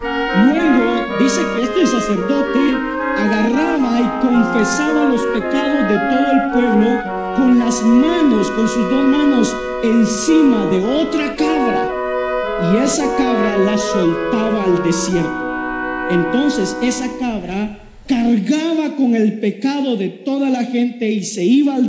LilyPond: <<
  \new Staff \with { instrumentName = "flute" } { \time 4/4 \tempo 4 = 111 fis''4 f''4 dis''2 | cis''4 c''4 ais'4 gis'4~ | gis'4 cis''4 dis''4 f''4 | fis''2 dis''2~ |
dis''1 | e''4 fis''4 dis''4 e''4 | fis''8 e''8 dis''4 cis''2 | b'1 | }
  \new Staff \with { instrumentName = "oboe" } { \time 4/4 ais'4 gis'8 cis''4. c''4 | ais'4. gis'4 g'8 dis'4 | f'4. ais'8 gis'2 | fis'8 gis'8 ais'4 b'2~ |
b'1~ | b'4 cis''4 b'2 | cis''4. b'4. ais'4 | fis'1 | }
  \new Staff \with { instrumentName = "clarinet" } { \time 4/4 cis'8 dis'8 f'4 ais'4 gis'4~ | gis'8 g'16 f'16 dis'4. cis'8 c'4~ | c'4 ais8 fis'8 f'8 dis'8 cis'4~ | cis'4 fis'2.~ |
fis'1 | gis'4 fis'2 gis'4 | fis'4. gis'16 a'16 gis'4 fis'8 e'8 | dis'1 | }
  \new Staff \with { instrumentName = "bassoon" } { \time 4/4 ais8 c'8 cis'4 g4 gis4 | ais4 c'8 cis'8 dis'8 dis8 gis4 | f4 ais4 c'4 cis'4 | ais4 fis4 b2~ |
b2. ais4 | gis4 ais4 b4 gis4 | ais4 b4 e4 fis4 | b,1 | }
>>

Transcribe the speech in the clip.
Luego dice que este sacerdote agarraba y confesaba los pecados de todo el pueblo con las manos, con sus dos manos encima de otra cabra y esa cabra la soltaba al desierto. Entonces esa cabra cargaba con el pecado de toda la gente y se iba al